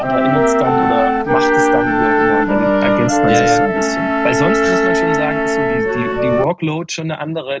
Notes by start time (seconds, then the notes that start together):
0.00 C4 G4 E5
0.33 A#3
0.62 A3 A4 F#5
1.24 A#3 D4 G4 G5
1.85 A3 A4
2.45 G3 A#4 D5
3.07 D3 A4 F5
3.67 A3 C#4 E5
5.83 F#4 C#5
6.15 D5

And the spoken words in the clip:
andere erinnert es dann oder macht es dann wie auch immer und dann ergänzt man Ja, sich ja. so ein bisschen. Weil sonst muss man schon sagen, ist so die, die, die Workload schon eine andere,